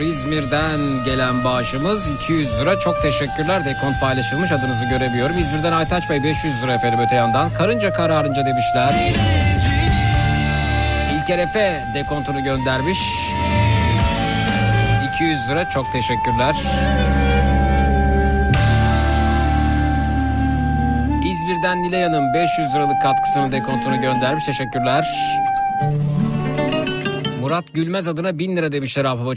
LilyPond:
\new Staff \with { instrumentName = "flute" } { \time 4/4 \tempo 4 = 74 dis''2. d''4 | g''2.~ g''16 gis''8.~ | gis''16 g''4 dis''4 f''4 g''8.~ | g''2.~ g''8 ais''8~ |
ais''4. g''2 a''8~ | a''8 g''2.~ g''8~ | g''2 a''4 f''4 | g''4 gis''4. f''8 g''4 | }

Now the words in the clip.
İzmir'den gelen bağışımız 200 lira. Çok teşekkürler. Dekont paylaşılmış adınızı göremiyorum. İzmir'den Aytaç Bey 500 lira efendim öte yandan. Karınca kararınca demişler. İlker Efe dekontunu göndermiş. 200 lira çok teşekkürler. İzmir'den Nilay Hanım 500 liralık katkısını dekontunu göndermiş. Teşekkürler. Murat Gülmez adına 1000 lira demişler Afaba.